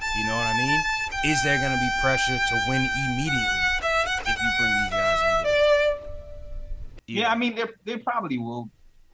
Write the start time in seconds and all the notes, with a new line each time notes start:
0.00 A5
1.11 G5
3.26 F#5
3.82 E5
4.06 F#5
4.24 G5
4.36 F#5
4.90 E5
5.44 D5